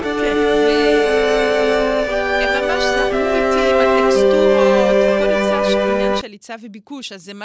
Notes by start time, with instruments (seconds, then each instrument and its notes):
0.00 cello D4, viola A4, violin D5 F#5
1.04 cello C4
2.06 cello B3, viola G4, violin G5
2.62 violin F#5
3.12 cello C4, violin E5
3.64 violin C5
4.14 cello G3, violin D5
5.19 violin B4